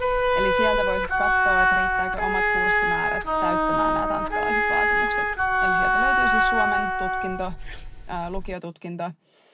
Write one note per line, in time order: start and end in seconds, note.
0.00 1.07 B4
1.09 2.16 F#4
2.18 3.24 G#4
3.24 4.30 D#4
4.30 5.36 G#4
5.36 7.50 F#4